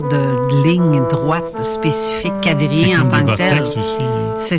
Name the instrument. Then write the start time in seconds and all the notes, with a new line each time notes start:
bassoon
0.00 B3
0.75 E3
1.52 A3
2.22 G3
2.99 F#3
3.37 D3
3.74 A3